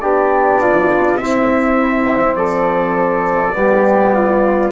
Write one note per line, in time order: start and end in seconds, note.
0.00 1.19 B3
0.00 1.19 D4
0.00 0.61 G4
0.00 1.17 D5
0.61 1.19 F4
1.17 3.52 C4
1.17 2.36 C4
1.17 2.37 E4
1.17 2.35 E5
2.36 3.53 F3
2.36 3.55 A4
2.36 4.71 D5
3.52 4.71 G3
3.52 4.70 B3
3.52 4.14 G4
4.14 4.71 F4